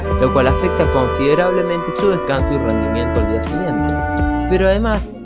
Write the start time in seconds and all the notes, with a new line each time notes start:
0.00 G3 G4 B4 D5
0.57 A3
1.18 B3
1.75 F#4
2.31 C#4 E4 A4 E5
3.47 D4 F#5